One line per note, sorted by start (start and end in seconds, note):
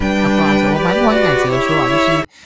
0.00 0.75 G3
0.00 0.75 D4
0.00 1.49 B4
0.00 0.76 G5
0.75 1.11 G4
0.75 2.25 G4
0.75 1.51 D5
1.11 1.48 F#4
1.48 2.23 E4
1.48 2.24 C#5
1.48 2.25 E5